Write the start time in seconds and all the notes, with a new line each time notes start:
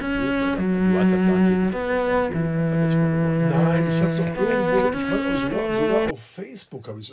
0.00 C#4
0.57 F#3
1.72 B3
2.33 E3
4.35 B3
4.92 C#4
5.50 A3